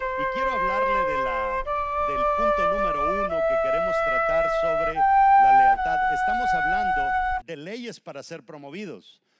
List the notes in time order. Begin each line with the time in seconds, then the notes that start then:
0.00 C5
1.65 D5
3.28 E5
4.94 G5
5.75 F#5